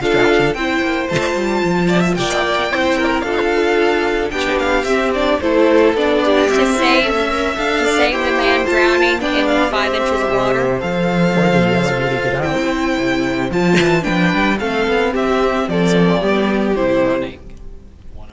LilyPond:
<<
  \new Staff \with { instrumentName = "violin" } { \time 4/4 \tempo 4 = 111 f''4 g''4 a''2 | g''2 f''2 | g''8 f''8 e''8 d''8 c''4 d''4 | e''2 f''4 g''4 |
a''4 g''8 f''8 e''2 | f''2. g''4~ | g''4 a''4 g''4 f''4 | e''4 d''2 c''4 | }
  \new Staff \with { instrumentName = "violin" } { \time 4/4 a'4 c''2~ c''8 d''16 e''16 | d''4 c''8 ais'8 a'2 | g'2 a'4. g'8~ | g'8 c''8 e''4. d''8 c''4~ |
c''4 d''4 c''2~ | c''1~ | c''2 b'4 a'4 | g'4 a'4 g'2 | }
  \new Staff \with { instrumentName = "viola" } { \time 4/4 f'4 e'4 f'2~ | f'4 e'4 f'2 | d'4 c'8 d'8 e'4 d'4 | c'8 e'8 a'8 ais'8 a'4 g'4 |
f'4 d'4 g'2 | a'2. e'4~ | e'4 f'4 d'4 c'4~ | c'2 b4 e'4 | }
  \new Staff \with { instrumentName = "cello" } { \time 4/4 d'4 c'8 ais8 a8 g8 f4 | ais4 c'4 d'2 | b4 c'4 a4 b4 | c'4 cis'4 d'4 e'4 |
f'4 b4 c'4 c4 | f2 f'4 c'4 | c4 f8 e8 f8 g8 a8 b8 | c'4 f4 g4 c4 | }
>>